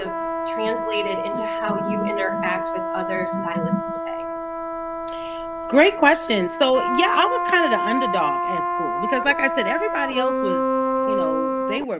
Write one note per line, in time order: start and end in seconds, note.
0.00 6.73 E4
6.73 9.27 F4
9.28 10.11 E4
10.11 11.80 C4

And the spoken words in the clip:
of translated into how you interact with other stylists today. Great question. So, yeah, I was kind of the underdog at school because, like I said, everybody else was, you know, they were